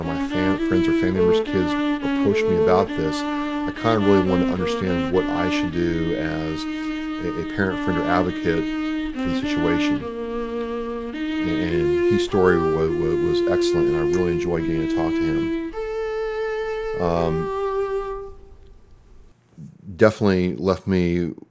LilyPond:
\new Staff \with { instrumentName = "viola" } { \time 4/4 \tempo 4 = 105 cis'8 d'8 e'4 a8 d'4 cis'8 | a4 d'4. dis'8 d'8 c'8 | ais8 c'8 d'4 dis'2~ | dis'4. d'4 dis'4. |
c'8 d'4 ais2 dis'8~ | dis'8 f'4 g'4 f'4.~ | f'4. e'2 a'8~ | a'2 g'2 | }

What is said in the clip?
of my fan, friends or family members kids approached me about this i kind of really wanted to understand what i should do as a, a parent friend or advocate for the situation and his story was, was excellent and i really enjoyed getting to talk to him um, definitely left me